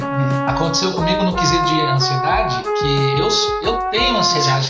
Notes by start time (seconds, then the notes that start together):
0.00 C#4
0.99 D#4
1.35 F4
1.99 F#4
2.65 G#4
3.63 F#4
3.95 F4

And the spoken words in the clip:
Uhum. aconteceu comigo no quesito de ansiedade, que eu, eu tenho ansiedade.